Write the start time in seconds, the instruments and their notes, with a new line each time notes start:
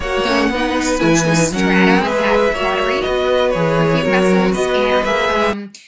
0.00 cello A#3, viola F#4, violin C#5 F#5
0.27 viola C#4
0.48 cello B3, viola D#4, violin B4
0.98 cello E3, viola E4, violin G#5
1.24 viola D#4
1.51 cello F#3, viola C#4, violin A#4 F#5
2.00 cello G#3, viola G#4, violin B4 E5
2.51 cello A#3, viola F#4, violin C#5
3.01 violin B4 D#5
3.07 cello B3
3.50 cello E3, viola G#4, violin C#5
4.02 cello F#3, viola F#4, violin A#4
4.52 cello B3, violin B4 D#5
5.04 cello A#3, viola G#4, violin E5
5.28 cello G#3